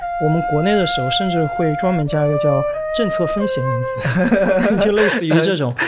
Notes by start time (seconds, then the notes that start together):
0.00 F5
2.06 D5
2.73 D#5
3.39 C5